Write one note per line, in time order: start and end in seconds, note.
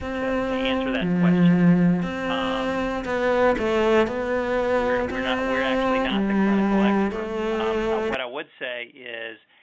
0.00 1.00 C4
1.00 2.02 F3
2.02 3.04 C4
3.04 3.55 B3
3.58 4.07 A3
4.07 5.08 B3
5.09 6.10 C4
6.10 7.11 G3
7.11 8.13 A3